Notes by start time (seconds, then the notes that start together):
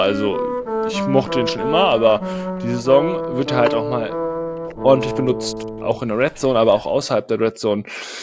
0.00 C#4
0.30 B3
0.65 A3
0.91 G3
1.26 E3
1.55 A3
1.89 G#3
2.19 F#3
2.83 E3
3.44 D3
4.07 E3
4.75 A2